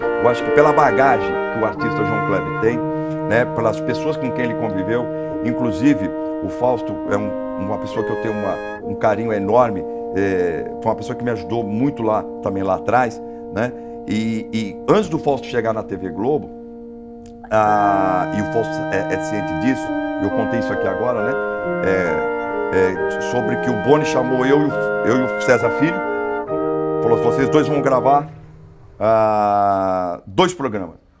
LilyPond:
<<
  \new Staff \with { instrumentName = "trumpet" } { \time 4/4 \tempo 4 = 68 ais'2 f''4 g''4~ | g''1~ | g''4 gis''4 f''2~ | f''1~ |
f''1 | g''1 | f''2 g''2 | f''2 dis''2 | }
  \new Staff \with { instrumentName = "horn" } { \time 4/4 f'4 g'4 ais'2~ | ais'1 | c''2 ais'2~ | ais'1~ |
ais'1~ | ais'2. c''4~ | c''4 ais'4. gis'8 ais'8 g'8 | c''4 ais'8 gis'8 g'2 | }
  \new Staff \with { instrumentName = "trombone" } { \time 4/4 d'4. dis'8 f'4 dis'4~ | dis'1~ | dis'2 d'2~ | d'1~ |
d'1 | dis'1~ | dis'4 d'4 dis'2~ | dis'4 d'4 ais2 | }
  \new Staff \with { instrumentName = "tuba" } { \time 4/4 ais8 a8 g4 d4 dis4~ | dis2 dis'2 | c'4 gis4 ais2~ | ais1~ |
ais1 | dis2 dis'8 d'8 c'8 ais8 | gis8 f8 ais8 gis8 g8 f8 dis4 | gis4 ais4 dis2 | }
>>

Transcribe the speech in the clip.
Eu acho que pela bagagem que o artista João Kleber tem, né, pelas pessoas com quem ele conviveu, inclusive o Fausto é um- uma pessoa que eu tenho uma- um carinho enorme, é, foi uma pessoa que me ajudou muito lá também lá atrás, né? E, e antes do Fausto chegar na TV Globo, e o Fausto é, é ciente disso, eu contei isso aqui agora, né? É, é, sobre que o Boni chamou eu e o, eu e o César Filho, falou: vocês dois vão gravar ah, dois programas.